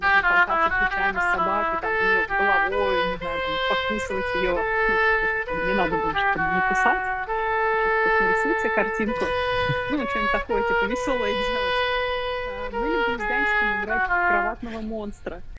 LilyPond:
\new Staff \with { instrumentName = "oboe" } { \time 4/4 \tempo 4 = 132 g'8 f'8 e'8 fis'8 g'8 f'8 e'4 | a'4 g'4 b'4 c''4~ | c''4 b'4 a'2 | b'4 a'8 g'8 fis'2 |
a'1 | b'2 cis''4 ais'4 | b'1 | ais'4 gis'4. fis'8 f'4 | }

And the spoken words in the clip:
можно толкаться плечами с собакой, там в нее в головой, не знаю, там покусывать ее. Ну, если там не надо, думаешь, не кусать. Сейчас кто-то нарисует себе картинку. Ну, что-нибудь такое, типа, веселое делать. А, Мы любим с Гантиком играть в кроватного монстра,